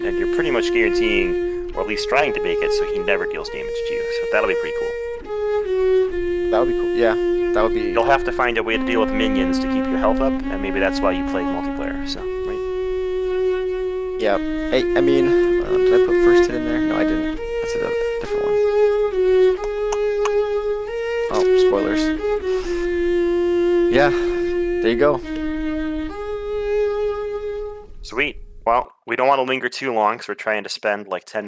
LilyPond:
\new Staff \with { instrumentName = "viola" } { \time 4/4 \tempo 4 = 69 f'2 gis'2 | ais'2 gis'8 fis'8 f'4~ | f'2 c'2 | cis'2 fis'2~ |
fis'8 dis'8 f'4 fis'8 f'8 dis'4 | ais'4 gis'4 fis'8 gis'4. | ais'8 fis'8 dis'8 gis'16 fis'16 f'2~ | f'4 dis'4 gis'2 | }